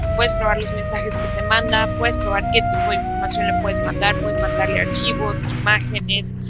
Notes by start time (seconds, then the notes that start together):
0.00 E5
0.61 D#5
2.41 F5
3.01 F#5
3.32 F5
3.61 D#5
3.93 C#5
4.20 D#5
4.82 C#5